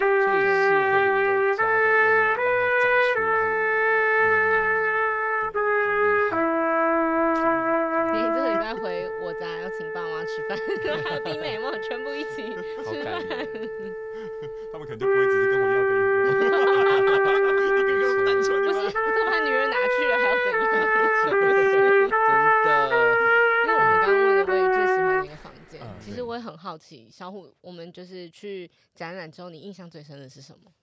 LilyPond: \new Staff \with { instrumentName = "trumpet" } { \time 4/4 \tempo 4 = 76 g'2 a'4 b'4 | a'2. gis'4 | e'2. a'4~ | a'1~ |
a'2. g'4~ | g'1 | a'4 b'4 a'4 g'4 | a'4 ais'4 a'8 g'8 fis'4 | }